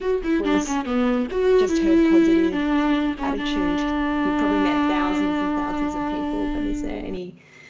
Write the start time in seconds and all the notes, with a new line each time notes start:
0.01 F#4
0.23 E4
0.44 D4
0.66 C#4
0.85 B3
1.30 F#4
1.68 E4
2.51 D4
3.18 C#4
3.37 D4